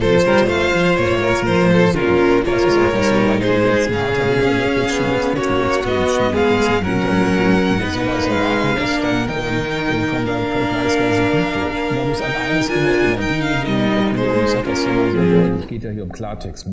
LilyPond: <<
  \new Staff \with { instrumentName = "violin" } { \time 4/4 \tempo 4 = 123 c''4 f''4 cis''4 c''4 | ais'4 cis''2 c''4 | f''2. cis''4 | dis''4 f''4 fis''2~ |
fis''4 f''4. fis''8 g''4~ | g''4 f''2.~ | f''4 g''4 gis''4 g''8 f''8 | dis''4 c''4 ais'4 gis'4 | }
  \new Staff \with { instrumentName = "violin" } { \time 4/4 a'8 ais'8 c''4. ais'4 a'8 | f'4 ais'2 gis'4~ | gis'2. fis'4~ | fis'4 gis'4 ais'2 |
b'2 ais'2~ | ais'1~ | ais'1~ | ais'4 gis'4 f'2 | }
  \new Staff \with { instrumentName = "viola" } { \time 4/4 f'1 | cis'4 f'4 dis'2 | cis'1 | b2 cis'2 |
dis'2 d'4 dis'4~ | dis'4 d'2.~ | d'4 dis'4 f'4 dis'4~ | dis'2 cis'4 c'4 | }
  \new Staff \with { instrumentName = "cello" } { \time 4/4 f8 g8 a8 f8 ais4 f4 | ais,4 ais8 gis8 g4 gis4 | cis4 cis'4 b4 ais4 | b4 gis4 fis2 |
b8 ais8 gis4 ais4 dis4~ | dis4 ais2.~ | ais4 dis'4 d'4 dis'4 | g4 gis4 ais4 f4 | }
>>